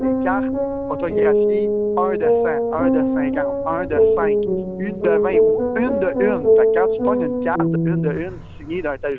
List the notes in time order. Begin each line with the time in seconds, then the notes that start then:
0.00 C4
0.52 C#4
1.10 G#3
2.21 A#3
2.78 C4
3.32 C#4
3.94 A3
4.17 G#3
4.45 F#3
5.00 G#3
5.32 A3
5.57 B3
5.86 C#4
6.14 B3
6.43 A3
6.98 B3
7.54 E3